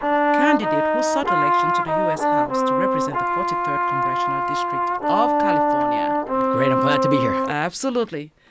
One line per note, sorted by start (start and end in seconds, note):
0.01 0.61 D4
0.61 1.23 D#4
1.26 1.87 F4
1.87 2.18 D#4
2.19 2.49 D4
2.49 3.11 C4
3.14 5.01 F4
5.01 6.26 D4
6.27 7.52 C4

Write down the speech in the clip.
candidate who sought election to the U.S. House to represent the 43rd Congressional District of California. Great, I'm glad to be here. Absolutely.